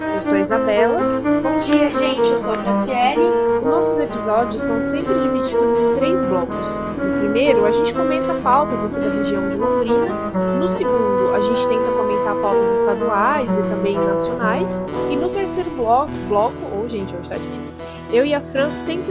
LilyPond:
\new Staff \with { instrumentName = "bassoon" } { \time 4/4 \tempo 4 = 125 dis'8 d'8 c'8 ais8 c'8 d'8 dis'8 d'8 | c'8 ais8 gis8 g8 gis8 ais4 dis8~ | dis8 gis4 cis'4 c'4 ais8~ | ais8 c'4 gis4 cis'4 ais8~ |
ais8 c'4 gis4 cis'4. | b8 ais8 gis8 fis4 b4.~ | b2 ais4 gis4 | fis4 e4 fis4 b,4 | }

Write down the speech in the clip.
Eu sou a Isabela. Bom dia, gente. Eu sou a Franciele. Os nossos episódios são sempre divididos em três blocos. No primeiro, a gente comenta pautas aqui da região de Londrina. No segundo, a gente tenta comentar pautas estaduais e também nacionais. E no terceiro bloco, bloco, oh gente, hoje tá difícil eu e a Fran sempre